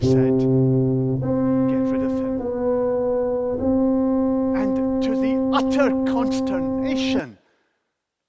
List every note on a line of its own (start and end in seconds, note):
0.01 1.21 C3
1.22 2.38 C4
2.38 3.58 B3
3.59 7.19 C4